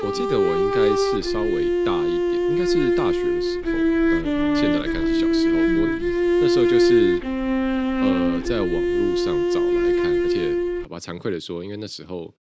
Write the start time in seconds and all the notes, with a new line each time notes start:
0.00 G4
1.23 F4
3.64 E4
4.23 D4
4.84 E4
6.01 F4
7.22 C4
8.44 F4